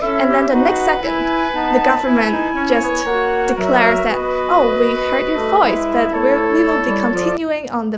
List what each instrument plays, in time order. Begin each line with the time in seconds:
0.00 bassoon C#4, oboe E4, clarinet A4, flute E5
0.26 clarinet G4
0.48 bassoon D#4, clarinet F#4, oboe B4, flute F#5
0.99 clarinet E4, bassoon E4, flute G#5
1.50 clarinet B3, bassoon D#4, flute A5
2.04 bassoon E4, clarinet E4, flute G#5
2.30 bassoon D#4
2.53 bassoon C#4, oboe C#5
2.81 bassoon B3
3.04 bassoon A#3, clarinet F#4, flute F#5
3.55 bassoon F#3, oboe A#4, flute E5
4.07 bassoon B3, oboe B4, flute D#5
5.35 bassoon A3
5.60 bassoon G#3, clarinet E4, flute E5
6.11 bassoon A3, oboe A4, flute C#5
6.86 bassoon G3
7.09 bassoon F3, clarinet F4, flute D5